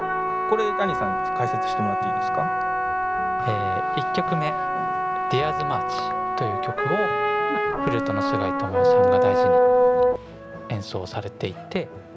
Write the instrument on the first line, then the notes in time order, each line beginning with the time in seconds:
trombone
0.00 F#4
6.77 G#4
7.76 C#4
8.71 B3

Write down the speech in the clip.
これ兄さん解説してもらっていいですか、えー、1曲目「ディアーズ・マーチ」という曲をフルートの菅井智代さんが大事に演奏されていて